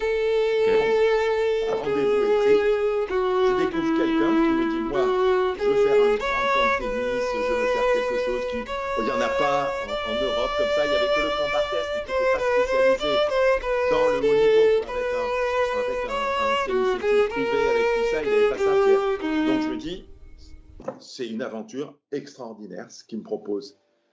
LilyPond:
\new Staff \with { instrumentName = "violin" } { \time 4/4 \tempo 4 = 97 a'2. gis'4~ | gis'4 fis'4 e'2 | fis'4 gis'4 cis''4 b'4~ | b'2 cis''2 |
d''2.~ d''8 c''8 | b'8 c''8 d''8 c''8 b'4 a'4 | b'2 cis''4 fis'8 gis'8 | ais'4. gis'8 g'4 dis'4 | }